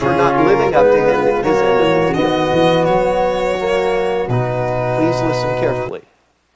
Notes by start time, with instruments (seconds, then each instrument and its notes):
0.00 tuba C#3, trombone C#4, flute F4, violin G#4
0.37 violin A#4
0.72 tuba G#3, trombone B3, flute D#4, violin B4
1.08 flute F4
1.42 tuba F#3, trombone A#3, flute F#4, violin C#5
1.78 tuba E3
2.13 tuba D#3, trombone B3, violin D#5
2.52 tuba E3
2.85 tuba F#3, violin C#5
3.57 trombone A#3
4.28 tuba B2, trombone D#4, violin B4